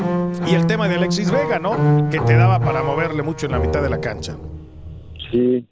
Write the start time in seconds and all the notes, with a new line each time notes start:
0.00 F3
0.44 E3
0.85 F3
1.29 D#3
1.75 D3
2.20 A#2
2.62 D#3
3.49 D#2